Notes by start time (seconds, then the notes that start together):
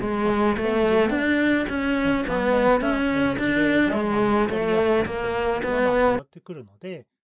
0.00 G#3
0.57 A3
1.10 D4
1.68 C#4
2.27 B3
2.81 C#4
3.38 D4
3.93 G#3
4.49 A3
5.05 A#3
5.63 B3